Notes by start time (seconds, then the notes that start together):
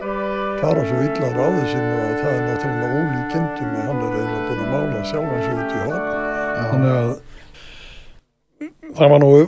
0.00 G3 G4 B4 D5
0.63 A3 C#4 A4 E5
1.29 D3 D4 F#5
3.28 D4
3.59 C#4
3.89 B3 B4
4.23 A3
4.55 G3 E5
5.22 A3 C#4 A4
5.55 G4
5.86 D3 A3 F#4 D5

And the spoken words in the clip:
fara svo illa ráði sínu að það er náttúrulega með ólíkindum að hann er eiginlega búin að mála sjálfan sig út í hotn. Já, Þannig að það var nú